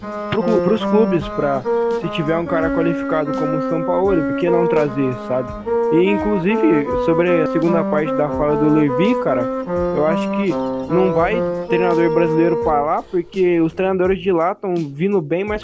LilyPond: \new Staff \with { instrumentName = "bassoon" } { \time 4/4 \tempo 4 = 149 gis4 f4 g4 gis4 | ais4 gis4 cis'2 | c'2 cis'4 ais4 | gis2 ais4 dis'4 |
a4 b4 c'4 g4 | c'8 c8 a4 b4 c'4 | f4 g4 c4 e4 | f4 ais2. | }